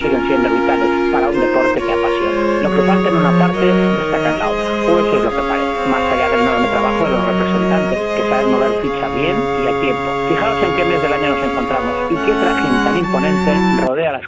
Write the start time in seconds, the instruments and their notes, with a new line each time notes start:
0.00 cello A#3, clarinet C#4, viola F4, violin A#4
1.32 clarinet D#4, violin C5
1.77 clarinet F4, viola A#4, violin C#5
2.20 cello G#3, viola C5
2.64 cello F#3, clarinet G#4, viola C#5
3.12 cello F3
3.51 cello F#3, clarinet A#4, violin D#5
3.97 cello D#3
4.40 cello G#3, clarinet G#4, viola C5
5.30 cello C#4, viola C#5, violin F5
5.75 cello C4
6.17 cello A#3, clarinet A#4
6.61 cello G#3
7.04 cello F#3, violin D#5
7.93 cello G#3, clarinet G#4, viola C5
8.81 cello C#3, viola C#5, violin F5
11.26 cello C#4
11.68 cello B3
12.12 cello A3, clarinet C#4, violin F#5
12.57 cello G#3
12.99 cello F#3, clarinet F#4, violin A5
13.45 clarinet E4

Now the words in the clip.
siguen siendo vitales para un deporte que apasiona. Lo que falta en una parte destaca en la otra, o eso es lo que parece, más allá del enorme trabajo de los representantes, que saben mover ficha bien y a tiempo. Fijaos en qué mes del año nos encontramos y qué trajín tan imponente rodea las